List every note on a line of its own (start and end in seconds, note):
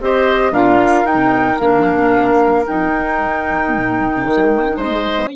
0.00 0.51 C4
0.00 0.53 G4
0.00 0.52 C5
0.00 0.53 D#5
0.51 1.04 D4
0.51 1.06 F4
0.51 4.76 A#4
0.51 1.06 F5
1.04 1.57 D#4
1.04 1.60 D#4
1.04 1.59 G5
1.59 2.66 A#3
1.59 2.65 D4
1.59 2.65 F5
2.65 5.27 D#4
2.65 4.25 D#4
2.65 4.78 G5
4.25 4.76 D#3
4.76 5.27 G#3
4.76 5.27 C5
4.76 5.27 D#5